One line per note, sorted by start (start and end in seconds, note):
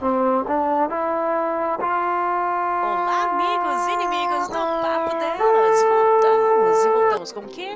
0.00 0.45 C4
0.47 0.89 D4
0.89 1.79 E4
1.80 4.49 F4
4.51 5.39 E4
5.39 7.17 A4